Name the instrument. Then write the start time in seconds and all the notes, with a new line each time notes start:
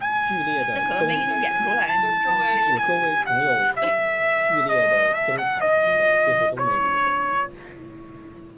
trumpet
0.00 G#5
1.87 A5
2.77 G#5
3.26 F#5
3.76 E5
4.68 D#5
5.13 E5
5.38 F#5
5.60 D#5
6.57 C#5